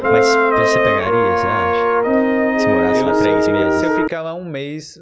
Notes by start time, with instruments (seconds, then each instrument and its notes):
0.00 tuba A3, trombone C4, horn C5, trumpet F5
0.51 trumpet D#5
1.00 tuba A#3, trombone F4, horn A#4, trumpet C#5
2.03 tuba C4, trombone D#4, trumpet D#5
2.55 horn G#4
3.07 tuba D#4, trumpet A#4
3.55 horn G4
3.86 horn A4